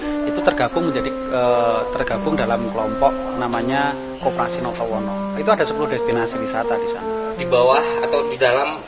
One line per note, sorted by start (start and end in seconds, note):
0.00 0.69 D4
0.69 1.39 C4
1.39 2.09 B3
2.11 2.77 G3
2.77 3.46 C4
3.48 4.18 C3
4.20 4.89 F3
4.89 5.59 G3
5.61 5.95 A3
5.95 6.29 A#3
6.29 6.61 C4
6.61 6.96 A#3
6.99 7.34 A3
7.35 7.70 F3
7.70 8.37 A#3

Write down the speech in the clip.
itu tergabung menjadi eh, tergabung dalam kelompok namanya Koperasi Notowono. Itu ada 10 destinasi wisata di sana. di bawah atau di dalam